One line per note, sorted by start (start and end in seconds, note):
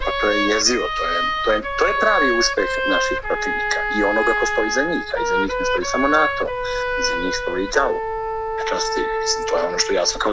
0.00 0.64 C#5
0.65 1.62 D#5
1.62 2.56 C#5
2.56 3.21 C5
3.23 5.15 G#4
5.15 5.47 A#4
5.48 5.80 B4
5.81 6.45 C#5
6.46 7.74 B4
7.74 10.31 A4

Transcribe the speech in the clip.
pa to je jezivo, to je, to je, to je pravi uspeh naših protivnika i onoga ko stoji za njih, a iza njih ne stoji samo NATO, iza njih stoji i djavo. Časti, mislim, to je ono što je jasno kao